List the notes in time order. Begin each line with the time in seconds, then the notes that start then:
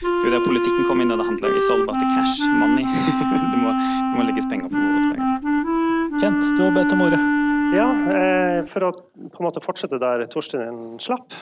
0.01 F4
1.41 G4
1.89 C4
2.36 D4
2.80 C4
4.70 D4
5.14 C4
5.42 D4
5.63 E4
6.09 D4